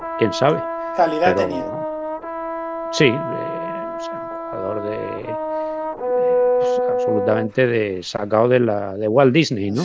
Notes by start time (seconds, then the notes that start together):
0.00 E4
1.49 D#4
2.21 E4
5.22 D#4
5.99 B3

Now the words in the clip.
quién sabe. Calidad Pero, tenía. Sí, eh, o sea, un jugador de, eh, pues, absolutamente de, sacado de, la, de Walt Disney, ¿no?